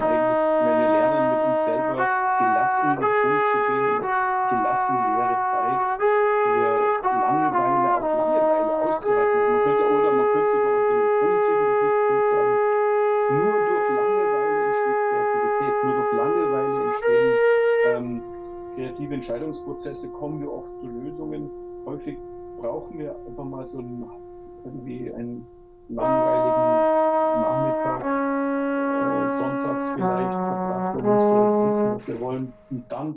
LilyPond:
\new Staff \with { instrumentName = "trombone" } { \time 4/4 \tempo 4 = 60 dis'2 fis'4 gis'4 | fis'2 gis'4 fis'8 f'8 | dis'4 gis'2.~ | gis'1~ |
gis'4 ais'4 f'2~ | f'1~ | f'2 dis'2 | cis'2 fis4 gis4 | }